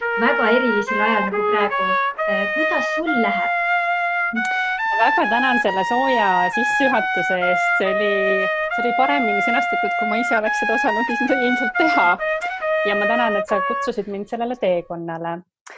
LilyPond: \new Staff \with { instrumentName = "trumpet" } { \time 4/4 \tempo 4 = 138 ais'2 c''4 gis'4 | cis''4 dis''2 f''4~ | f''2 fis''4 a''4 | gis''4 ais''2 gis''4 |
fis''4 f''4 dis''2 | f''1 | gis''4 ais''8 gis''8 fis''4 f''4 | dis''8 f''16 fis''16 dis''2 cis''4 | }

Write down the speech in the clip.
väga erilisel ajal nagu praegu. kuidas sul läheb? Ma väga tänan selle sooja sissejuhatuse eest, see oli, see oli paremini sõnastatud, kui ma ise oleks seda osanud ilmselt teha. ja ma tänan, et sa kutsusid mind sellele teekonnale.